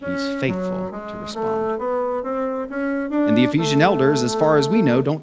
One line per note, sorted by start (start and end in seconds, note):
0.01 0.46 C#4
0.47 0.91 F#3
0.91 1.34 G#3
1.34 1.78 A3
1.78 2.23 B3
2.23 2.68 C4
2.69 3.10 C#4
3.10 3.54 D4
3.58 5.03 A3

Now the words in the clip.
he's faithful to respond. And the Ephesian elders, as far as we know, don't